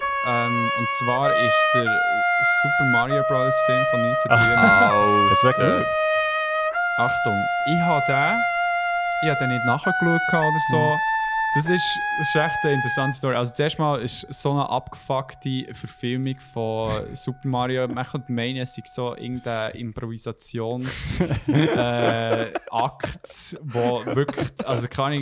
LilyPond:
\new Staff \with { instrumentName = "trumpet" } { \time 4/4 \tempo 4 = 98 cis''2 dis''4 f''4~ | f''4 dis''2 f''4 | cis''4 dis''2 f''4~ | f''1 |
fis''4 a''2 gis''4~ | gis''4. fis''2~ fis''8~ | fis''1~ | fis''1 | }